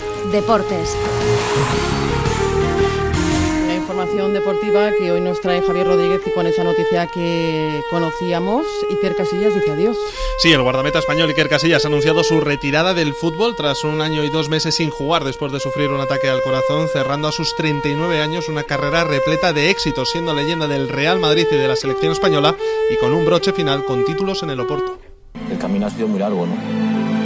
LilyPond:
\new Staff \with { instrumentName = "violin" } { \time 4/4 \tempo 4 = 77 gis'2. g'4 | dis'4 gis'2 g'4 | a'4 ais'2 gis'4~ | gis'4 c''2 a'4 |
ais'1 | c''2 ais'2 | c''4 ais'2 a'4 | g'4 a'4 g'4. fis'8 | }